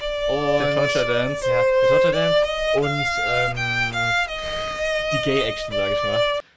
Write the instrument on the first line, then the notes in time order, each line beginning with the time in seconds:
violin
0.00 D5
1.41 C5
2.12 D5
2.44 D#5
2.82 F5
3.56 G5
3.92 F5
4.27 D#5
5.71 D5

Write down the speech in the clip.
Und der Torture Dance. Ja, der Torture Dance. Und ähm, die Gay-Action, sage ich mal.